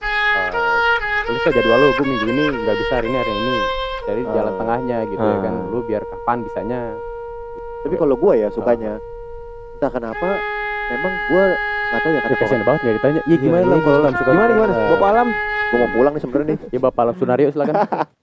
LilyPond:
\new Staff \with { instrumentName = "oboe" } { \time 4/4 \tempo 4 = 119 gis'4 ais'4 gis'8 ais'8 c''4 | cis''8 c''8 ais'4 c''2 | ais'1~ | ais'1~ |
ais'1 | gis'1~ | gis'2. ais'4 | f'4 ais'4 gis'2 | }